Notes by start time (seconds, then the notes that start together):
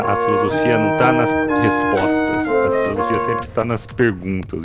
0.00 A#3 F4 A#4 C#5
0.48 D#3 D#4 G5
0.99 D#4
1.48 D4 F4 G#5
1.95 D#4 F#5
2.44 A3 C4 C5 F5
2.71 D#5
2.93 A#3 F4 A#4 C#5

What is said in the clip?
a filosofia não está nas respostas, a filosofia sempre está nas perguntas